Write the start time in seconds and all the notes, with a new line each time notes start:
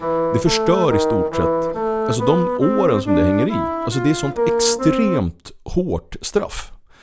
0.00 E3
0.44 A3
0.88 D#3
1.30 E3
1.73 A3
2.17 B3
2.59 C4
3.05 D4
3.48 E4
3.90 F4
4.35 A#3
4.77 C4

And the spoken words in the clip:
det förstör i stort sett, alltså de åren som det hänger i. Alltså det är sånt extremt hårt straff.